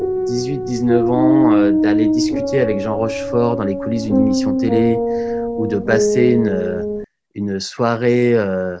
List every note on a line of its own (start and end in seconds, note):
0.00 0.87 F#4
0.87 1.11 F4
1.11 2.29 D#4
2.32 4.08 C#4
4.10 4.67 C4
4.67 5.85 A#3
5.86 7.03 G#3